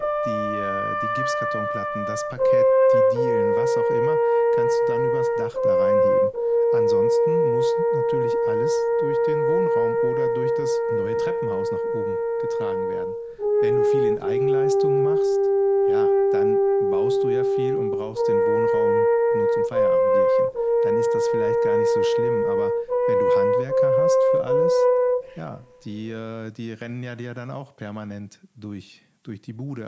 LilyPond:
\new Staff \with { instrumentName = "horn" } { \time 4/4 \tempo 4 = 76 d''2. c''4 | ais'2. c''4 | ais'1~ | ais'1~ |
ais'4 gis'4 g'2~ | g'2. ais'4~ | ais'4 c''4 ais'2~ | ais'4 b'4 c''4 b'4 | }